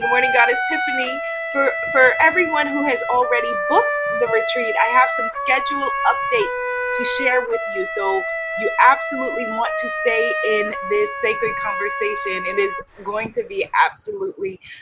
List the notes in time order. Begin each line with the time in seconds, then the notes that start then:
0.00 G5
0.51 F#5
1.06 E5
3.21 D5
4.25 E5
5.34 C#5
6.39 B4
7.51 E5
9.63 D#5
10.71 C#5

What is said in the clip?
Good morning, Goddess Tiffany. For for everyone who has already booked the retreat, I have some schedule updates to share with you. So you absolutely want to stay in this sacred conversation. It is going to be absolutely